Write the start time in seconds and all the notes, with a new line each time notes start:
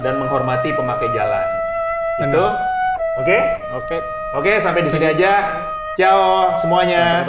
0.00 D#5
1.17 E5
2.37 F#5
2.97 E5
3.58 D#5
5.99 E5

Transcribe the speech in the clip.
dan menghormati pemakai jalan. Itu, oke? Oke. Oke, sampai di sini aja. Ciao semuanya.